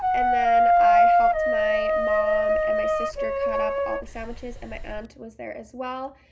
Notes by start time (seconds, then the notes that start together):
0.00 F#5
0.44 F5
1.33 D#5
3.15 C#5